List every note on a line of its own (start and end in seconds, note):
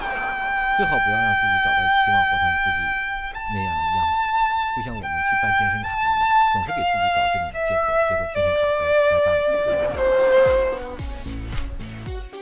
0.00 3.33 G5
3.34 5.00 A5
5.02 5.83 G5
5.83 6.66 A5
6.67 7.51 F5
7.53 8.34 E5
8.34 9.96 D5
9.96 10.80 C5